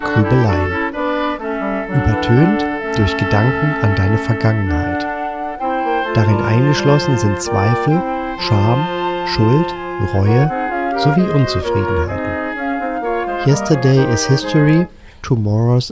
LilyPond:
<<
  \new Staff \with { instrumentName = "flute" } { \time 4/4 \tempo 4 = 129 a'2 d''4 e''4 | fis''2 e''2~ | e''2 fis''2 | g''4 a''2. |
g''2 a''2~ | a''4 gis''4 fis''4 f''4 | dis''4 cis''4 dis''4 f''4~ | f''4 dis''8 cis''8 c''8 cis''8 c''4 | }
  \new Staff \with { instrumentName = "oboe" } { \time 4/4 fis'8 g'8 a'4 b'4 a'4~ | a'1~ | a'1 | c''4. ais'8 c''2 |
d''4 c''2.~ | c''2 cis''8 gis'4 ais'8 | c''4 ais'4 gis'2 | cis''8 c''8 ais'8 gis'8 g'4 gis'4 | }
  \new Staff \with { instrumentName = "clarinet" } { \time 4/4 d'8 e'8 fis'8 e'8 d'4 cis'4 | d'2 cis'2~ | cis'2 d'2 | e'4 f'2.~ |
f'4 e'4 f'2~ | f'2~ f'8 dis'8 f'8 g'8 | gis'8 fis'8 f'4 dis'4 cis'8 dis'8 | f'4 ais4 dis'2 | }
  \new Staff \with { instrumentName = "bassoon" } { \time 4/4 d4 d'8 cis'8 b4 a8 g8 | fis8 e8 d4 a2~ | a2 d'2 | c'8 ais8 a8 g8 f8 g8 f4 |
ais4 c'4 f2~ | f2 ais8 c'8 cis'4 | gis4 ais4 c'4 cis'8 c'8 | ais8 gis8 g8 f8 dis4 gis4 | }
>>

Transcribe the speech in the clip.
Grübeleien. Übertönt durch Gedanken an deine Vergangenheit. Darin eingeschlossen sind Zweifel, Scham, Schuld, Reue sowie Unzufriedenheiten. Yesterday is history, tomorrow's